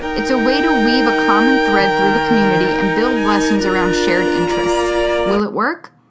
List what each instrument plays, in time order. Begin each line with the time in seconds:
0.00 viola D#4, cello D#4, violin A#4 G5
1.80 cello D#3
2.70 cello D#4
3.15 violin G#5
3.58 cello D4, viola F4, violin A#5
4.49 cello A#3, violin D5